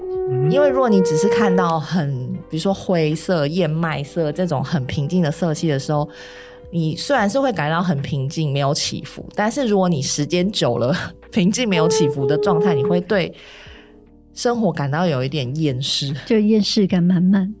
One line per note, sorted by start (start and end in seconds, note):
0.00 0.86 F#4
0.86 1.71 A#4
1.71 11.71 B4
11.73 12.16 A4
12.17 13.04 G#4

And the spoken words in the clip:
嗯、因为如果你只是看到很，比如说灰色、燕麦色这种很平静的色系的时候，你虽然是会感到很平静、没有起伏，但是如果你时间久了，平静没有起伏的状态，你会对生活感到有一点厌世，就厌世感满满。